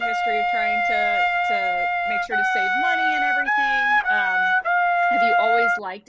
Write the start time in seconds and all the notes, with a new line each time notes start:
0.00 F5
2.30 F#5
3.45 G#5
4.04 F#5
4.64 F5